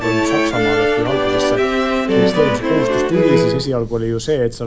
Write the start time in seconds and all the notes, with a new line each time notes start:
0.00 A3 E4 C#5 A5
0.29 G5
0.49 D4 A4 F5
1.05 B3 G4 D5
1.56 C4 E5
2.07 F#3 A4 D5
2.32 G#3 B3 B4
2.59 A3 C4 E4 C5
2.87 D4 F#4
3.10 E3 E4 G#4 B4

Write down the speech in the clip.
toimus Saksamaal, et kui alguses see registreerimise kohustus tuli, siis esialgu oli ju see, et sa